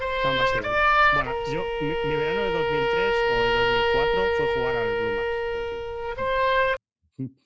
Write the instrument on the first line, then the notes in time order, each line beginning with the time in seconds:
oboe
0.00 C5
0.63 D5
1.25 A#4
6.16 C5